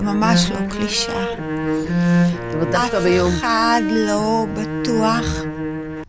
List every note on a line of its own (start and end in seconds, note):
0.04 0.22 D#3
0.22 0.46 F3
0.46 0.69 G3
0.70 0.92 G#3
0.92 1.37 A#3
1.37 1.84 D#3
1.88 2.32 F3
2.32 2.78 A#2
2.78 3.25 A#3
3.28 4.18 D#4
4.18 6.04 D#3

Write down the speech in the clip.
ממש לא קלישאה. זאת אומרת, דווקא ביום... אף אחד לא בטוח